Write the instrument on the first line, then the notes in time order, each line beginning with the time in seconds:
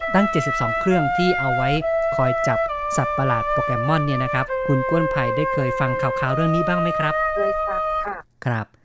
flute
0.00 E5
0.90 F5
1.80 E5
2.68 D5
4.48 C5
6.26 D#5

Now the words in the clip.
ตั้ง 72 เครื่องที่เอาไว้ คอยจับสัตว์ประหลาดโปเกมอนเนี่ยนะครับ คุณก้วนไผ่ได้เคยฟังข่าวๆเรื่องนี้บ้างไหมครับ เคยฟังค่ะ ครับ